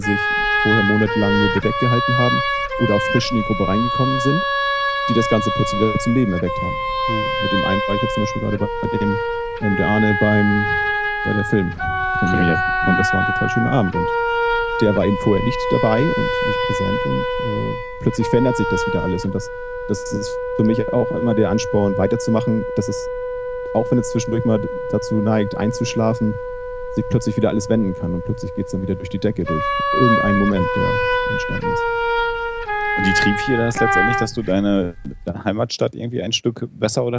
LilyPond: \new Staff \with { instrumentName = "oboe" } { \time 4/4 \tempo 4 = 56 gis'4 ais'8 cis''4 c''8 cis''4~ | cis''2 c''2 | ais'4 gis'2 fis'4~ | fis'4 ais'4 b'2~ |
b'4 ais'4 b'2~ | b'1~ | b'2.~ b'8 cis''8~ | cis''8 b'4 ais'4 gis'4 g'8 | }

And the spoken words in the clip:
sich vorher monatelang nur bedeckt gehalten haben oder auch frisch in die Gruppe reingekommen sind, die das Ganze plötzlich wieder zum Leben erweckt haben. Mhm. Mit dem einen war ich jetzt zum Beispiel gerade bei, bei dem, ähm, der Arne beim, bei der Filmpremiere. Premiere. Und das war ein total schöner Abend. Und der war eben vorher nicht dabei und nicht präsent und äh, plötzlich verändert sich das wieder alles. Und das, das ist für mich auch immer der Ansporn, weiterzumachen, dass es, auch wenn es zwischendurch mal dazu neigt, einzuschlafen, sich plötzlich wieder alles wenden kann und plötzlich geht es dann wieder durch die Decke, durch irgendeinen Moment, der entstanden ist. Und die Triebfeder ist letztendlich, dass du deine, deine Heimatstadt irgendwie ein Stück besser oder